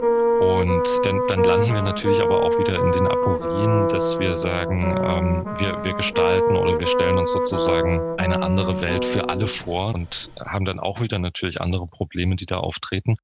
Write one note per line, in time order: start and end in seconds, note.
0.00 0.65 A#3
0.65 1.33 B3
1.35 1.66 A#3
1.66 2.01 G#3
2.03 2.71 A#3
2.74 3.39 B3
3.39 4.75 E3
4.80 5.44 F#3
5.44 6.12 G#3
6.13 6.81 A#3
6.82 7.50 B3
7.50 8.17 E3
8.17 8.84 F#3
8.84 9.52 B2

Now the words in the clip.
Und dann, dann landen wir natürlich aber auch wieder in den Aporien, dass wir sagen, ähm, wir, wir gestalten oder wir stellen uns sozusagen eine andere Welt für alle vor und haben dann auch wieder natürlich andere Probleme, die da auftreten